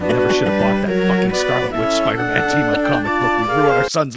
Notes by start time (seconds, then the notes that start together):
0.00 B3 D4 F#4 B4
0.43 G3 B4
0.87 F#3 F#4 A#4 C#5
1.30 B3 B4 D5
1.71 E4 A4 E5
1.77 C#4
2.15 D4 F#5
2.81 G5
3.02 F4 D5 A5
3.44 A#3 G#4 F5
3.69 C5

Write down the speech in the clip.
never should have bought that fucking Scarlet Witch Spider-Man team up comic book. We ruined our son's